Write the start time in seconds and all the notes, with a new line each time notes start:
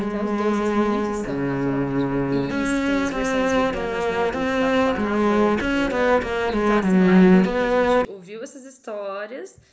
0.00 G#3
1.26 C#3
2.50 C#4
3.12 C4
3.73 A#3
4.33 C4
4.96 G#3
5.60 C#4
5.90 B3
6.22 A#3
6.53 G#3
6.83 F#3
7.44 B3